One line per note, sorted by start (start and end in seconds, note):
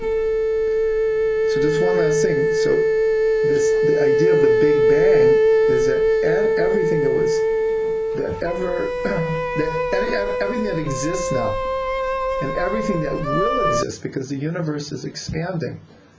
0.00 8.40 A4
8.44 10.84 B4
10.85 13.23 C5
13.23 13.83 D5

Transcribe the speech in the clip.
So just one last thing. So this the idea of the Big Bang is that everything that was that ever that everything that exists now and everything that will exist because the universe is expanding